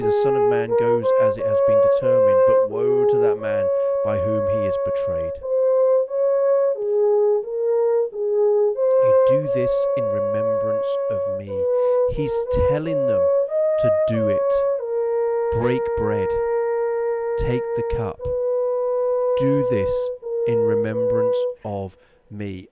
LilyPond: \new Staff \with { instrumentName = "horn" } { \time 4/4 \tempo 4 = 89 gis'4 ais'8 c''8 cis''4 c''4 | gis'4 cis''2. | c''4 cis''4 gis'4 ais'4 | gis'4 c''4 cis''2~ |
cis''4 b'4 ais'8 b'8 cis''4 | dis''4 cis''4 ais'2~ | ais'2. b'4~ | b'2 ais'4 b'4 | }